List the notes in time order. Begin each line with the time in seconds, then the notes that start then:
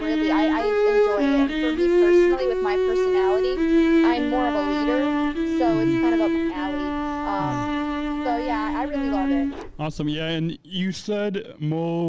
0.00 D#4
0.59 G#4
1.17 C#4
1.48 D#4
1.77 F4
2.39 F#4
3.56 E4
4.16 D4
5.35 E4
6.54 D4
8.92 C#4